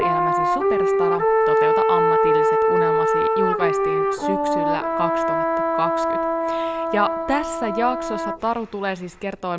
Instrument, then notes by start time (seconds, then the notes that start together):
trombone
0.00 F4
0.60 G4
1.19 A4
3.57 G4
4.20 D4
4.79 E4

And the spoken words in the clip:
elämäsi superstara Toteuta ammatilliset unelmasi julkaistiin syksyllä 2020. Ja tässä jaksossa Taru tulee siis kertoa